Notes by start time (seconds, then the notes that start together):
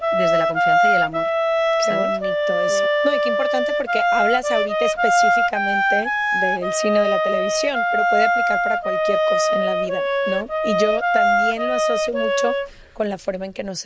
0.00 E5
0.54 F5
1.12 E5
2.20 D5
3.86 F5
4.42 D5
4.68 D#5
4.96 F5
5.52 G5
6.03 G#5
6.61 D#5
7.72 F5
8.81 D#5
9.88 C#5
10.48 D#5
11.00 F5
11.55 D#5
12.13 C#5